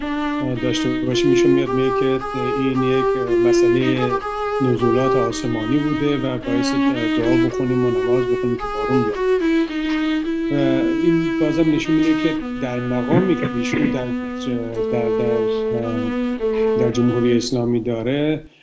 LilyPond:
\new Staff \with { instrumentName = "viola" } { \time 4/4 \tempo 4 = 110 d'4 dis'4 f'4 g'4 | gis'4 g'4 f'4 dis'16 gis'16 g'16 gis'16~ | gis'8. g'4 dis'2 cis'16~ | cis'8. dis'8 e'8 fis'2 gis'16~ |
gis'8. fis'8 e'8 dis'4 e'4~ e'16~ | e'4.~ e'16 dis'4 b4~ b16~ | b2. a4~ | a4 b4 a4 b4 | }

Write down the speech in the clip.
داشته باشیم. میشون میاد میگه که این یک مسئله نزولات آسمانی بوده و باعث دعا بخونیم و نماز بخونیم که بارون بیاد. این بازم نشون میده که در مقامی که ایشون در در در در جمهوری اسلامی داره